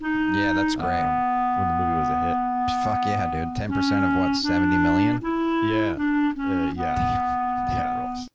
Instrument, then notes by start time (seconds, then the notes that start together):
clarinet
0.00 D#4
0.77 B3
3.67 C#4
4.42 D4
5.21 E4
5.95 D4
6.34 C#4
6.75 B3